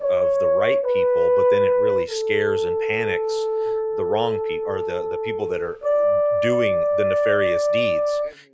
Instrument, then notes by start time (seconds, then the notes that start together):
horn
0.00 C#5
0.84 B4
2.08 A4
5.81 D5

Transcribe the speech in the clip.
of the right people but then it really scares and panics the wrong people or the the people that are doing the nefarious deeds mm-hmm.